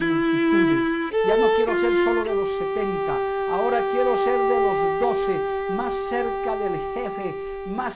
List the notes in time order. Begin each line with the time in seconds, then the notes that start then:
0.00 E4
1.11 A4
1.68 F4
2.26 G4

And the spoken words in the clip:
multitudes. Ya no quiero ser solo de los setenta. Ahora quiero ser de los doce. Más cerca del jefe. Más